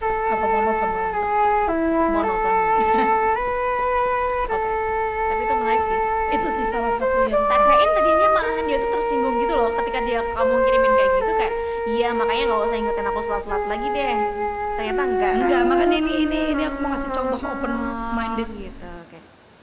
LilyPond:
\new Staff \with { instrumentName = "flute" } { \time 4/4 \tempo 4 = 107 a'2 gis'4 e'4 | a'2 b'2 | a'1 | ais'8 c''8 d''4 dis''4 ais'4~ |
ais'2~ ais'8 c''4. | a'8 ais'2.~ ais'8 | gis'2~ gis'8 fis'4 f'8~ | f'8 dis'4 cis'4 c'8 cis'4 | }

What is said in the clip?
atau monoton malah. Monoton mungkin. Oke oke. Tapi itu menarik sih. Itu sih salah satu yang Tak kirain tadinya malahan dia tuh tersinggung gitu loh ketika dia kamu kirimin kayak gitu kayak iya makanya nggak usah ingetin aku selat-selat lagi deh. Ternyata enggak. kan? Enggak, makanya ini ini ini aku mau ngasih contoh open Oh, minded gitu oke